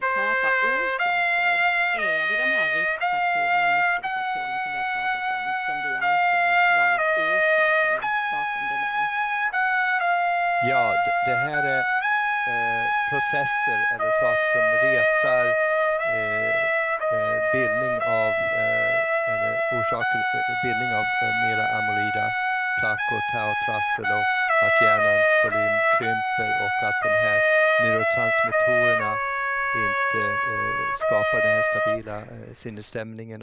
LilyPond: \new Staff \with { instrumentName = "trumpet" } { \time 4/4 \tempo 4 = 60 c''4 f''4 dis''4 f''4 | fis''2 f''4 dis''4 | gis''4. fis''8 f''4. fis''8 | gis''2 dis''2 |
e''4 dis''4 e''2 | fis''2. gis''4 | fis''8 e''8 dis''8 e''8 fis''4 dis''4 | e''8 dis''8 cis''2 dis''4 | }